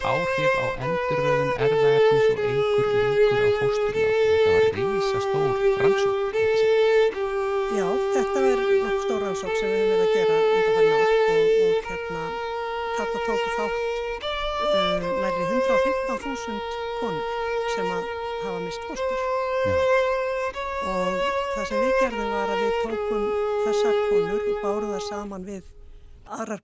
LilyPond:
\new Staff \with { instrumentName = "violin" } { \time 4/4 \tempo 4 = 76 c''4 b'4 a'4 gis'4~ | gis'4 a'4 g'2 | a'4 g'2. | a'2. ais'4~ |
ais'2 d''4 c''4~ | c''8 ais'2.~ ais'8 | c''2 cis''4. c''8 | ais'4 gis'2. | }